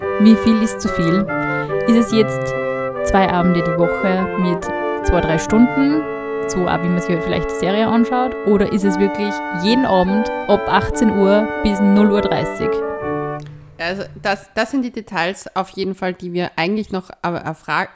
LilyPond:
<<
  \new Staff \with { instrumentName = "trumpet" } { \time 4/4 \tempo 4 = 143 d''2 e''4 f''4 | d''4 e''2 d''4 | e''4 f''4 c''4 d''4 | g''4 f''4 e''2~ |
e''1~ | e''4 fis''2 a''4 | g''2 fis''2~ | fis''4 e''4. d''4. | }
  \new Staff \with { instrumentName = "horn" } { \time 4/4 b'2 cis''4 d''8 c''8 | b'4 c''2 d''4 | c''4. ais'8 a'8 g'8 f'4 | ais'4 a'2.~ |
a'1~ | a'1 | b'4 a'2. | b'2 a'2 | }
  \new Staff \with { instrumentName = "trombone" } { \time 4/4 g'2. a'4 | g'1~ | g'4 c'4 f'8 dis'8 d'4~ | d'2 cis'2~ |
cis'1~ | cis'4 d'2~ d'8 cis'8 | d'4 e'4 d'2~ | d'2 cis'4 fis'4 | }
  \new Staff \with { instrumentName = "tuba" } { \time 4/4 g2 fis8 e8 d4 | g4 c4 c'4 b4 | c'8 ais8 a8 g8 f4 ais8 a8 | g4 d4 a2~ |
a1~ | a4 d'2 fis4 | b4 cis'4 d'4. cis'8 | b8 a8 g4 a4 d4 | }
>>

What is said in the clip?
wie viel ist zu viel. Ist es jetzt zwei Abende die Woche mit zwei, drei Stunden, so auch wie man sich halt vielleicht eine Serie anschaut, oder ist es wirklich jeden Abend ab 18 Uhr bis 0.30 Uhr? Also das, das sind die Details auf jeden Fall, die wir eigentlich noch erfragt.